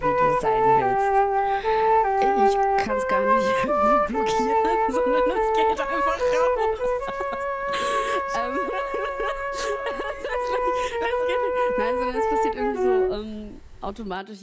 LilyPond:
\new Staff \with { instrumentName = "flute" } { \time 4/4 \tempo 4 = 146 b'4 a'4 g'2 | a'4 g'2 c''4~ | c''4 d''4 a'2 | b'4 a'4 cis''4 b'4 |
a'8 b'8 cis''2.~ | cis''1~ | cis''4 b'4. ais'8 b'4~ | b'4. a'4 gis'8 fis'4 | }